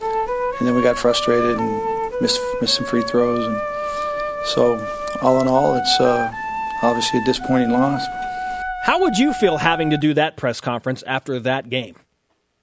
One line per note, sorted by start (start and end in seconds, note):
0.00 0.26 A4
0.26 0.51 B4
0.51 1.04 C#5
1.07 1.57 D5
1.57 2.10 A4
2.10 2.63 B4
2.65 3.16 C#5
3.16 5.24 D5
5.24 5.50 E5
5.53 6.03 F#5
6.03 6.29 G5
6.30 7.36 A5
7.38 10.01 F#5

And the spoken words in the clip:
and then we got frustrated and missed missed some free throws, and so all in all, it's uh, obviously a disappointing loss. How would you feel having to do that press conference after that game?